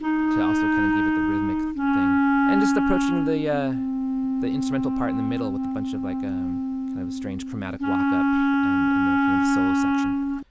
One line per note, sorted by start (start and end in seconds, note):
0.00 1.74 D#4
1.74 3.46 C#4
3.46 7.79 C4
7.79 10.40 C#4